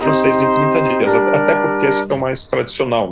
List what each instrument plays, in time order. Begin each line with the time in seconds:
0.00 tuba C4, trombone D#4, horn G4, trumpet C5
1.04 tuba G3, trombone D4, trumpet A#4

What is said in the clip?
francês em 30 dias, até, porque esse é o mais tradicional